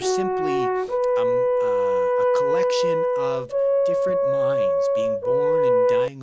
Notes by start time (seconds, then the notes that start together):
0.00 F#4
0.88 B4
3.49 C#5
5.22 B4